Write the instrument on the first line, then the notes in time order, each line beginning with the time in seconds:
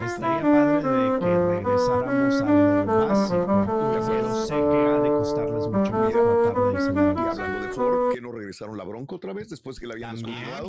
bassoon
0.00 F4
0.21 E4
0.42 D4
0.82 C4
1.20 F3
1.63 B3
2.05 C#4
2.45 D4
2.86 A3
3.07 G3
3.28 F3
3.46 G3
3.66 A3
4.48 D3
5.72 G3
5.91 A3
6.12 A#3
6.53 B3
6.72 C#4
6.94 D4
7.14 E4
7.37 F#4
7.76 B3